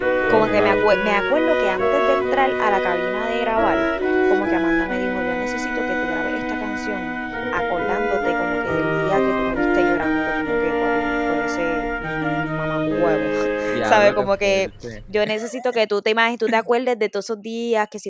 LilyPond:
<<
  \new Staff \with { instrumentName = "clarinet" } { \time 4/4 \tempo 4 = 135 b'2 cis''4 dis''4 | e''4 dis''2. | e''4 fis''4 gis''4 fis''4~ | fis''1~ |
fis''4 f''2~ f''8 dis''8~ | dis''4. f''4 g''4 f''8~ | f''2. g''8 f''8 | dis''4 c''2. | }
  \new Staff \with { instrumentName = "trumpet" } { \time 4/4 fis'4 gis'8 b'4 ais'8 b'4 | cis''4 b'2. | ais'4 b'2.~ | b'1~ |
b'8 ais'4 b'4 ais'4.~ | ais'8 c''4 ais'2~ ais'8~ | ais'1~ | ais'4 gis'2. | }
  \new Staff \with { instrumentName = "viola" } { \time 4/4 dis'2 fis'2~ | fis'1 | e'4 fis'4 e'4 dis'4~ | dis'1~ |
dis'2~ dis'8 d'4 g'8~ | g'4. f'4 dis'4 d'8~ | d'2. dis'8 d'8 | dis'1 | }
  \new Staff \with { instrumentName = "tuba" } { \time 4/4 b8 ais8 gis4 fis4 b4 | ais4 b2. | cis'4 dis'4 e'4 b4~ | b1~ |
b8 ais16 b16 ais8 gis4 ais4 dis8~ | dis8 c'4 d'4 dis'4 ais8~ | ais2. dis4~ | dis4 gis2. | }
>>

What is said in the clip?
Como oh, que me, me acuerdo que antes de entrar a la cabina de grabar, como que Amanda me dijo, yo necesito que tú grabes esta canción acordándote como que del día que tú me viste llorando, como que por, por ese mamacuevo, ¿sabes? Como que yo necesito que tú te imagines, tú te acuerdes de todos esos días, que si